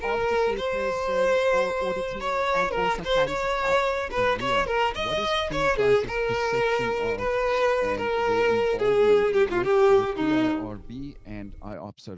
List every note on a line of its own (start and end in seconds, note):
0.00 0.55 A#4
0.57 2.20 C5
2.20 2.70 C#5
2.70 2.98 A#4
3.04 3.27 C5
3.27 4.09 C#5
4.11 4.38 B4
4.40 4.66 C#5
4.66 4.94 A#4
4.95 5.50 D#5
5.52 5.76 C#5
5.76 6.04 G#4
6.07 7.17 A#4
7.18 7.97 B4
7.97 8.78 A#4
8.78 9.33 G#4
9.33 9.47 G4
9.51 9.64 F4
9.64 10.15 G4
10.15 10.70 D#4